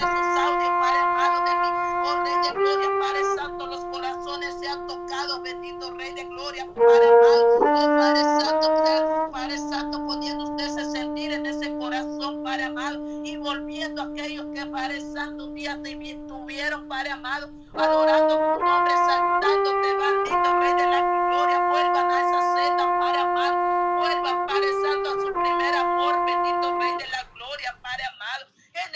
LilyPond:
\new Staff \with { instrumentName = "trombone" } { \time 4/4 \tempo 4 = 71 f'2. g'4 | f'1 | ais4 d'4 dis'4 d'4~ | d'1~ |
d'1~ | d'4 dis'4 f'4 g'4 | f'1~ | f'4 g'4 f'2 | }